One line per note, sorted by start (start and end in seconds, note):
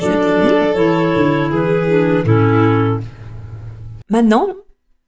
0.00 0.75 F#3
0.00 0.74 D4
0.00 1.50 A4
0.00 0.74 D5
0.74 1.12 E3
0.74 1.86 E4
0.74 1.49 C#5
1.15 1.50 D3
1.50 2.24 E3
1.50 2.25 G#4
1.50 2.25 B4
1.87 2.24 D4
2.24 2.99 A2
2.24 3.00 C#4
2.24 3.02 E4
2.24 3.00 A4